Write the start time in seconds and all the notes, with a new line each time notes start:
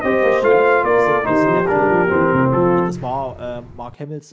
0.00 C4 G4 C5 D#5
0.22 A#3
0.42 A3 F4 F5
0.83 A#3 A#4 D5
1.05 A4
1.23 D#3 D#4 G4 C5
1.46 F3
1.67 G3 D4 A#4
1.90 F3
2.08 E3 C4
2.33 C3
2.51 F3 F4 A4